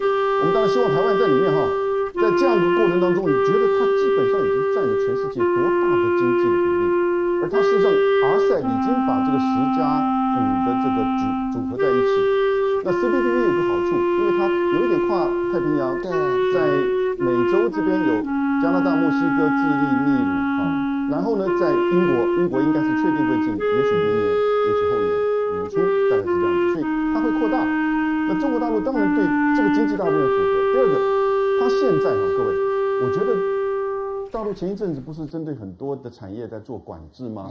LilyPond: \new Staff \with { instrumentName = "clarinet" } { \time 4/4 \tempo 4 = 56 g'2 f'4 g'4~ | g'4 f'2 g'4 | c'2. g'4 | f'2. fis'4 |
f'8 dis'8 cis'2. | f'4 dis'4 gis'2 | g'8 f'8 dis'2 d'4 | g'1 | }